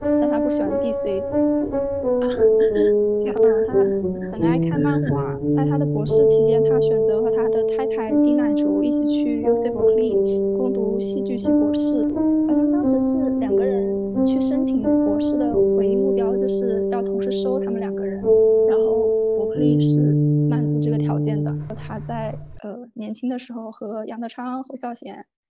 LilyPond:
\new Staff \with { instrumentName = "tuba" } { \time 4/4 \tempo 4 = 89 d'4 cis'4 d'8 cis'8 b8 a8 | gis4 a8 g8 fis8 e8 d8 cis8 | d4 a2. | d'2 ais8 a8 g4~ |
g4 d'4 dis'8 d'8 c'4 | g4 c'4 d'4 g4~ | g2. a4~ | a4 d2. | }